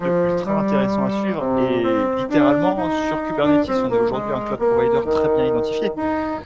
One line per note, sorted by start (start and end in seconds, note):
0.00 0.45 F3
0.45 1.36 G3
1.38 1.83 C3
1.83 2.28 C4
2.29 2.75 D4
2.76 3.43 D#4
3.43 3.66 D4
3.66 3.89 C4
3.89 4.11 A#3
4.11 4.57 G#3
4.59 5.04 A#3
5.04 5.95 D#3
5.95 6.41 D#4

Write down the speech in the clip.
de ultra intéressant à suivre et littéralement sur Kubernetes, on est aujourd'hui un cloud provider très bien identifié